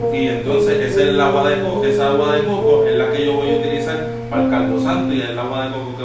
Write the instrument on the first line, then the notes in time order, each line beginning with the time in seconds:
tuba
0.00 A#3
0.45 G#3
0.91 G3
1.72 G#3
2.59 A3
3.45 A#3
4.33 C4